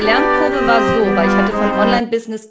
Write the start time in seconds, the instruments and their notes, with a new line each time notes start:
0.00 cello B3, saxophone D4, trumpet G4, oboe D5
0.53 cello C4, saxophone C4, oboe D#5
1.00 cello G3, saxophone B3, oboe D5
1.26 trumpet F4
1.51 cello G#3, saxophone C4, trumpet D#4, oboe C5
1.73 cello G3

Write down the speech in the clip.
Lernkurve war so, weil ich hatte von Online-Business